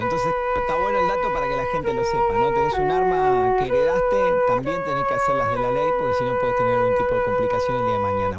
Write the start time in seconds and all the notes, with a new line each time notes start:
0.00 B4
1.83 A#4
2.72 F#4
3.68 B4
4.64 C#5
5.56 B4